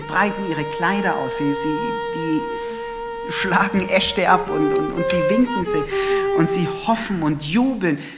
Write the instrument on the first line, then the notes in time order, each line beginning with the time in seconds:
violin
0.00 A#4
4.23 G#4
4.46 G4
4.96 C5
5.45 A#4
5.65 G#4
5.90 G4